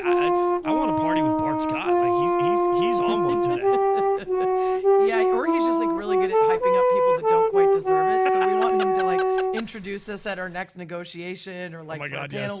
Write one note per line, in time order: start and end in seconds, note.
0.00 0.60 F4
0.60 1.80 D#4
1.81 3.58 F4
3.58 4.18 G4
4.24 4.81 F#4
4.81 5.10 G4
5.10 5.40 F#4
5.40 6.00 E4
6.03 6.28 F#4
6.28 6.58 A4
6.59 7.19 B4
7.21 7.49 A4
7.49 7.79 G4
7.81 9.61 F#4